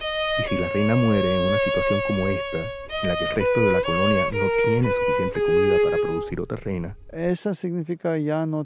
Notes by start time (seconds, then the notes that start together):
0.00 D#5
0.46 C#5
2.89 D#5
3.39 B4
3.83 C#5
4.32 A#4
4.82 B4
5.33 G#4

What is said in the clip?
y si la reina muere en una situación como esta, en la que el resto de la colonia no tiene suficiente comida para producir otra reina, Eso significa ya no